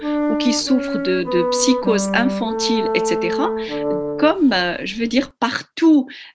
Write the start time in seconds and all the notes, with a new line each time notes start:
0.00 D4
0.65 C#4
1.24 B3
1.83 G3
2.45 A3
3.67 D3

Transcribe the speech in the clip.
ou qui souffrent de, de psychose infantile, etc. Comme, je veux dire, partout